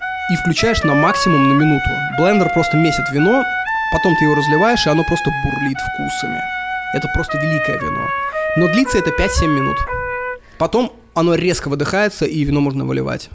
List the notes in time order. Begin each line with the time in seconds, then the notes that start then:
0.00 F#5
0.57 E5
0.82 D5
1.07 C#5
1.59 F#5
2.12 F5
3.16 F#5
3.65 A5
4.67 G#5
5.74 F#5
7.28 D#5
7.79 C#5
8.32 D#5
8.85 B4
9.35 C#5
9.87 B4